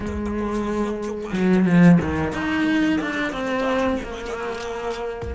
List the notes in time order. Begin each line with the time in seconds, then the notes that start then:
0.00 G#3
1.32 F#3
1.65 F3
2.00 D#3
2.33 D#4
3.00 D4
3.32 C4
4.02 A#3